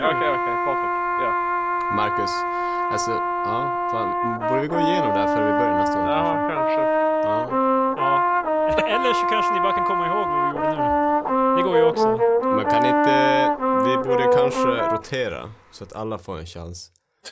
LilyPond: \new Staff \with { instrumentName = "trombone" } { \time 4/4 \tempo 4 = 128 f'1~ | f'1~ | f'4. dis'8 d'2~ | d'2 dis'2 |
c'4 f'4 dis'4 f'4~ | f'2~ f'8 dis'8 d'4 | c'4 ais8 a8 ais8 c'8 d'4~ | d'4 c'4 b4 c'8 e'8 | }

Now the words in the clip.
nu? okej, okej. Patrik. Ja. Marcus, alltså, ja, fan, borde vi gå igenom det här före vi börjar nästa gång Ja, kanske? kanske. Ja. Ja. Eller så kanske ni bara kan komma ihåg vad vi gjorde nu. Det går ju också. Men kan inte, vi borde kanske rotera så att alla får en chans.